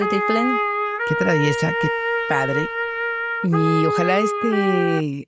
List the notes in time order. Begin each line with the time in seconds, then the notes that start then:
0.00 G#4
0.98 A#4
3.52 G#4
4.51 G4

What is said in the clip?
sentir pleno. Qué traviesa, qué padre. Y ojalá este,